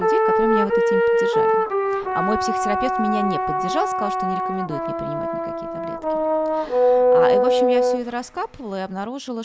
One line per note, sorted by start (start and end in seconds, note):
0.00 0.67 A4
0.68 1.32 A#4
1.32 1.66 A4
1.70 2.03 G4
2.04 4.68 F#4
4.68 6.02 E4
6.02 6.68 D#4
6.68 8.01 B3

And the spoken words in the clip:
людей, которые меня в этой теме поддержали. А мой психотерапевт меня не поддержал, сказал, что не рекомендует мне принимать никакие таблетки. А, и, в общем, я все это раскапывала и обнаружила,